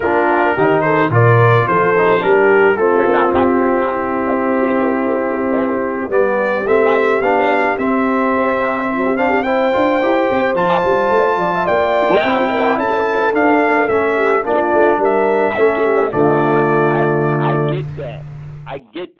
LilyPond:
<<
  \new Staff \with { instrumentName = "trumpet" } { \time 4/4 \tempo 4 = 108 ais'4. c''8 d''4 c''4 | ais'4 a'4 g'2~ | g'2. d''4 | e''4 f''4 e''2~ |
e''8 f''8 g''2 a''4~ | a''4 g''2 a''4 | f''4 e''4 d''4 e''4~ | e''4 d''2. | }
  \new Staff \with { instrumentName = "horn" } { \time 4/4 f'4 g'8 a'8 ais'4 a'4 | g'4 f'2 e'4~ | e'2. g'4~ | g'1 |
c''16 g'16 c''16 g'16 c''2.~ | c''8 d''16 e''16 d''4 c''8 ais'8 a'4~ | a'4. g'8 f'4 ais'4 | a'8 g'8 f'2. | }
  \new Staff \with { instrumentName = "trombone" } { \time 4/4 d'4 dis'4 f'4. dis'8 | d'4 c'2.~ | c'2. b4 | c'4 d'4 c'2~ |
c'8 d'8 e'8 f'8 g'4 f'4~ | f'2 e'2 | d'4 cis'4 d'2 | cis'4 a2. | }
  \new Staff \with { instrumentName = "tuba" } { \time 4/4 ais4 dis4 ais,4 f4 | g4 a8 ais8 c'2~ | c'2. g4 | a4 b4 c'2~ |
c'4. d'8 e'8 c'8 f8 g8 | a8 f8 ais4 c'4 cis'4 | d'4 a4 ais8 a8 g4 | a4 d2. | }
>>